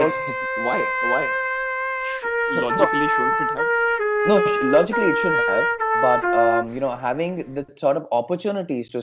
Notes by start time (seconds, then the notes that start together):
0.00 C5
2.22 A#4
2.68 A4
3.57 A#4
3.99 G#4
4.91 A#4
5.79 A4
6.22 F4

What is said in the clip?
also Why? Why? Sh- no, no, logically, shouldn't it have? No, logically it should have, but um, you know, having the sort of opportunities to